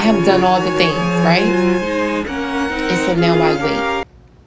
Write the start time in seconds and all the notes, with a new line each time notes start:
0.00 C#3 F4 C#5 G#5
0.47 D#3 F#4
0.89 G#4
0.95 F3
1.34 F#3 F4 C5
1.80 G#3 D#4
2.26 A#3 C#4 A#4 F#5
2.69 C4 D#4
3.13 C#4 F4 G#4 F5
3.60 G4 A#4